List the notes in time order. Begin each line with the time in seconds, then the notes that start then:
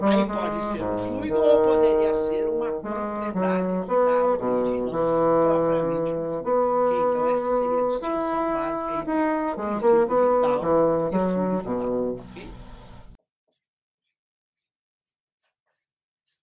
0.00 G3
0.27 G#3
0.77 G#2
1.28 D#3
2.83 G#3
3.33 F#3
3.87 B3
4.38 B2
4.91 E3
6.43 B3
8.01 E4
9.06 D#4
9.57 G#3
9.81 A#3
10.07 B3
10.61 E3
11.11 F#3
11.64 B2